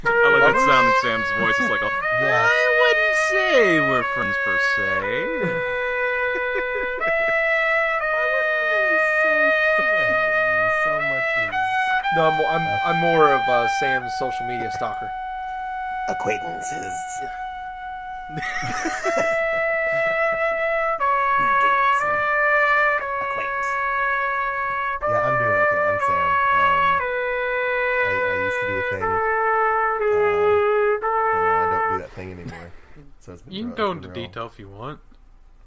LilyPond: \new Staff \with { instrumentName = "trumpet" } { \time 4/4 \tempo 4 = 60 ais'8 c''8 cis''4 dis''2 | cis''4 b'2 e''4 | dis''2. e''8 fis''8 | g''2 fis''2~ |
fis''2. e''4~ | e''4 cis''4 d''4 cis''4~ | cis''4 d''4 cis''4 b'4~ | b'4 a'4 gis'4 a'4 | }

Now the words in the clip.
I like Lovers? that sound in Sam's voice. It's like, a, Yeah. I wouldn't say we're friends per se. I wouldn't really say friends so much as No, I'm I'm, I'm more of uh, Sam's social media stalker. acquaintances. Do it. Acquaint. Yeah, I'm doing okay. I'm Sam. Um, I, I used to do a thing, uh, and now I don't do that thing anymore. So it's been You can real- go into real- detail if you want.